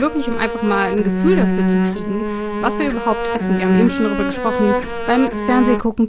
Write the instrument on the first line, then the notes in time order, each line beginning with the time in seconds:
cello
0.00 A#3
0.97 F#3
1.93 G#3
2.91 A#3
3.39 F#3
3.87 C#4
4.34 B3
4.83 A#3
5.31 G#3